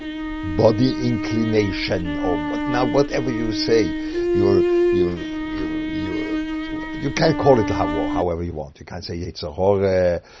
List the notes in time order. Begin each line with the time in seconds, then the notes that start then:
0.00 D#4
2.04 D4
3.09 D#4
4.13 F4
5.16 D#4
7.21 D4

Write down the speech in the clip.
body inclination or what now whatever you say your your your your you can call it however you want you can say Yetzirah